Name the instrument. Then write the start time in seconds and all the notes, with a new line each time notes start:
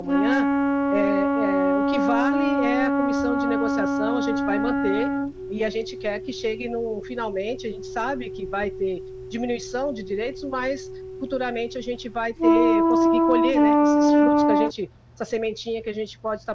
saxophone
0.00 C#4
5.29 F#4
12.36 E4
13.51 D4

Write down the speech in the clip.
amanhã. É, é, o que vale é a comissão de negociação, a gente vai manter e a gente quer que chegue no finalmente. A gente sabe que vai ter diminuição de direitos, mas futuramente a gente vai ter conseguir colher, né, esses frutos que a gente essa sementinha que a gente pode estar